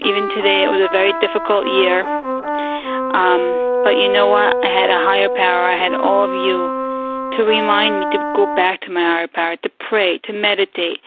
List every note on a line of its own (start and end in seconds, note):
0.02 0.41 G4
0.41 0.81 D4
0.81 1.60 E4
1.60 2.00 C4
2.04 2.22 D4
2.22 2.43 C4
2.43 2.82 D4
2.82 3.22 C4
3.22 5.83 B3
5.84 7.45 C4
7.46 8.66 D4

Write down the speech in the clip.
Even today, it was a very difficult year. Um, but you know what? I had a higher power. I had all of you to remind me to go back to my higher power, to pray, to meditate,